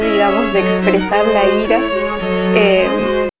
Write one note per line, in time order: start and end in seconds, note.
0.00 0.52 C#4
0.00 0.25 E4
0.00 0.26 D#5
0.00 0.53 E5
0.25 0.52 G#4
0.25 0.82 C#5
0.52 1.07 F#3
0.52 0.82 A4
0.52 0.81 D#5
0.82 1.08 D#4
0.82 0.96 C5
0.82 0.95 E5
0.96 1.11 A#4
0.96 1.10 F#5
1.08 1.64 G#3
1.08 1.36 G#4
1.08 1.66 C5
1.08 1.63 D#5
1.37 1.64 F#4
1.63 1.91 A3
1.63 1.93 E4
1.63 2.18 C#5
1.63 2.77 C#5
1.91 2.19 G#3
1.91 2.06 F#4
2.06 2.19 G#4
2.19 2.74 F#3
2.19 2.73 A4
2.19 3.29 D#5
2.73 3.29 G#3
2.73 3.01 G#4
2.73 3.29 C5
3.01 3.28 F#4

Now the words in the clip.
digamos, de expresar la ira. Em,